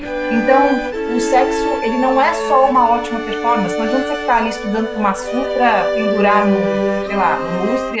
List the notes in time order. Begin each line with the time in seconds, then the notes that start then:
0.00 B3 D4 B4 G5
0.92 C#4 E4 A4 A5
1.84 A3 A4 C#5
2.73 D4 D5 F#5
4.33 B3
5.23 G4 D5 D#5
5.49 D5
6.16 G3 B4
7.05 C4 C5 D#5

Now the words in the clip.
Então, o sexo, ele não é só uma ótima performance. Não adianta você ficar ali estudando Kama Sutra, pendurar no, sei lá, no lustre e